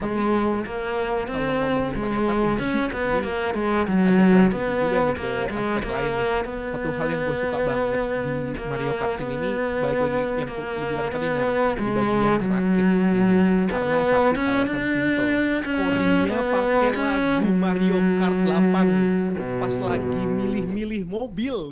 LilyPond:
\new Staff \with { instrumentName = "cello" } { \time 4/4 \tempo 4 = 93 gis4 ais4 c'4 gis4 | cis'8 b8 ais8 gis8 fis4 b4 | ais8 gis8 ais4 b2~ | b4~ b16 ais4 b4.~ b16~ |
b16 ais4 b4 gis4 fis8.~ | fis4~ fis16 b4 cis'8 d'4~ d'16~ | d'16 cis'4 b4 cis'8. fis4~ | fis2 b,2 | }